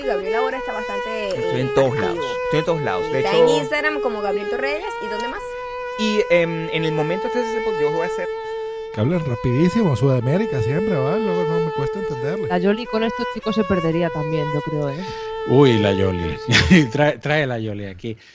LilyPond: \new Staff \with { instrumentName = "violin" } { \time 4/4 \tempo 4 = 112 gis'8 a'8 b'4. a'8 gis'8 a'8 | b'4 a'2 gis'4~ | gis'4 ais'4 b'2 | a'1~ |
a'4 b'2 a'4~ | a'1 | b'4 cis''4 b'2 | a'1 | }